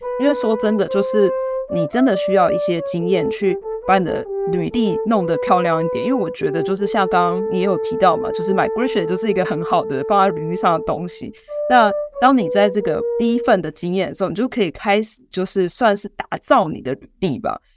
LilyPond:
\new Staff \with { instrumentName = "horn" } { \time 4/4 \tempo 4 = 141 b'2 c''2 | d''8 e''8 d''4. cis''8 a'4 | g'8 a'8 b'8 a'8 g'4 a'4 | b'2. g'4 |
a'1~ | a'1~ | a'2. d''4~ | d''8 cis''8 b'4 ais'2 | }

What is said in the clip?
因为说真的，就是你真的需要一些经验去把你的履历弄得漂亮一点。因为我觉得就是像刚刚你也有提到嘛，就是 migration 就是一个很好的放在履历上的东西。那当你在这个第一份的经验的时候，你就可以开始就是算是打造你的履历吧。